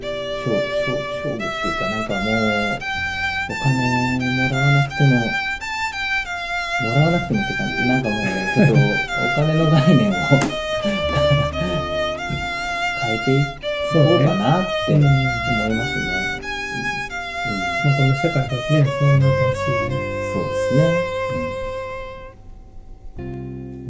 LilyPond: \new Staff \with { instrumentName = "violin" } { \time 4/4 \tempo 4 = 86 d''2 e''4 f''4 | g''4 a''4 g''8 f''8 g''4 | a''8 g''8 f''4. g''4 gis''8~ | gis''8 g''8 f''8 dis''4 f''8 dis''8 d''8~ |
d''8 dis''4 f''2 d''8~ | d''8 dis''4 f''4 fis''4 gis''8~ | gis''8 f''2 dis''8 cis''8 c''8 | cis''8 c''2.~ c''8 | }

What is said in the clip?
勝負勝勝負っていうかなんかもうお金もらわなくてももらわなくてもっていうかなんかもうちょっとお金の概念を変えていこうかなってうん思いますね。うん、まあ、この社会がねそうなってほしいよねそうですね。うん。